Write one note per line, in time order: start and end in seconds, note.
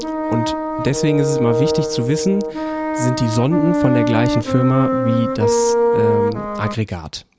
0.00 0.89 D#4
0.89 2.53 D#3
2.53 3.46 D#4
3.49 4.43 D4
4.44 5.38 C4
5.39 6.32 A#3
6.33 6.75 G#3